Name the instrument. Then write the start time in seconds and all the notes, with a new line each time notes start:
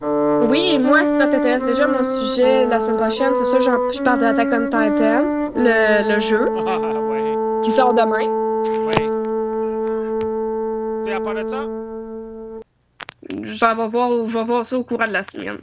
bassoon
0.00 D3
0.82 D4
1.58 C4
2.41 A3
3.15 B3
3.93 C#4
4.72 D4
5.53 A3